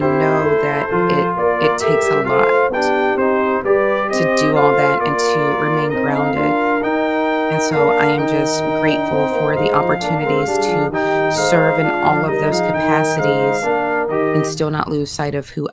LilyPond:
<<
  \new Staff \with { instrumentName = "trumpet" } { \time 4/4 \tempo 4 = 132 c''2. d''4 | e''4 f''4 g''4 c''4 | d''4 dis''4 f''4 d''4~ | d''4 dis''8 f''4. g''4~ |
g''4 f''4 g''2~ | g''4 f''2. | g''4 f''2 dis''8 f''8 | g''4 f''2 dis''4 | }
  \new Staff \with { instrumentName = "horn" } { \time 4/4 g'4 a'2 ais'4~ | ais'4 c''4 g'2 | b'4 c''2 ais'4~ | ais'4. a'8 ais'2~ |
ais'1 | c''2 ais'4 gis'4 | g'4 c''4 f'4 ais'8 gis'8 | ais'4 c''4 ais'2 | }
  \new Staff \with { instrumentName = "trombone" } { \time 4/4 e'2 f'2 | g'4 f'4 d'4 dis'4 | g'2 f'2~ | f'4 dis'4 f'4 dis'4~ |
dis'4 d'4 dis'2~ | dis'2 d'8 c'8 d'4 | dis'2 d'4 dis'4~ | dis'2 d'4 g'4 | }
  \new Staff \with { instrumentName = "tuba" } { \time 4/4 c'4 a4 f4 ais4 | a8 g8 a4 b4 c'4 | g4 c'4 a4 ais4~ | ais4 c'4 d'4 dis'4~ |
dis'4 ais4 dis4 dis'8 d'8 | c'8 ais8 gis8 f8 ais8 gis8 g8 f8 | dis4 gis4. f8 g8 f8 | dis4 gis4 ais4 dis4 | }
>>